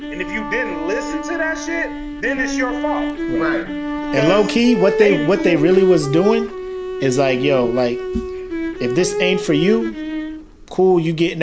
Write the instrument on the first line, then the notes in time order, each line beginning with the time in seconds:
viola
0.00 D4
2.24 C#4
2.68 D4
3.17 E4
3.67 D4
4.63 A4
5.08 D4
5.33 E4
5.55 F#4
6.00 G4
6.49 F#4
8.50 E4
8.75 F#4
8.98 G#4
9.46 F#4
9.81 E4
9.92 D#4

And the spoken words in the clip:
And if you didn't listen to that shit, then it's your fault. right. And low key, what they They what they really was doing is like, yo, like if this ain't for you, cool, you getting